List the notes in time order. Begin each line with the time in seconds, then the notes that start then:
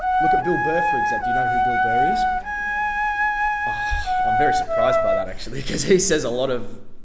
0.00 F#5
0.41 G#5
1.20 F#5
2.42 G#5
4.03 F#5
4.67 E5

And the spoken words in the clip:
Look at Bill Burr, for example. Do you know who Bill Burr is know who that is. Oh, I'm very surprised by that actually, because he says a lot of